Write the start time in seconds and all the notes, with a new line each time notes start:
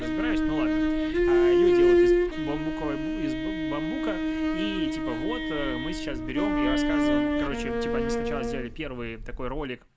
0.00 D#4
1.13 F4
2.30 D#4
6.34 D4
7.50 A#3